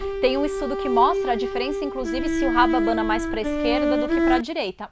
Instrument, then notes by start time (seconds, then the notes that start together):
viola
0.00 G4
2.03 E4
3.43 D4
4.08 E4